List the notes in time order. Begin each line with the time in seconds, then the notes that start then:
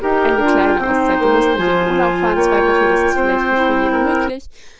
0.00 D#4 G4 A#4 G5
0.38 D4 F4
0.78 C4 D#4 C5
1.18 A#3
1.56 F3 F4 G#5
2.34 A#3 C#5 G5
3.15 C4 C5
3.54 E4
3.92 A#4